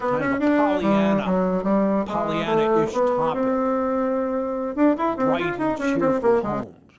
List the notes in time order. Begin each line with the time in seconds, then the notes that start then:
0.00 B3
0.19 C#4
0.39 D4
0.81 G3
1.25 F#3
1.63 G3
2.07 G#3
2.45 A3
2.93 B3
3.32 C4
4.75 D4
4.97 E4
5.16 C4
5.38 F4
5.58 D#4
5.78 C#4
6.00 C4
6.21 A#3
6.42 G#3